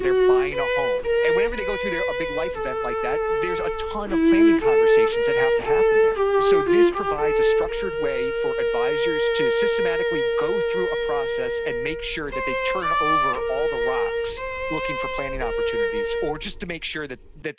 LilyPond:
\new Staff \with { instrumentName = "viola" } { \time 4/4 \tempo 4 = 117 fis'4 b'4 ais'4 b'4~ | b'4 a'2. | e'4 a'4 ais'4 a'4 | g'4 f'8 g'8 a'4 ais'4~ |
ais'1~ | ais'1 | c''4 d''4 ais'2 | c''2 ais'2 | }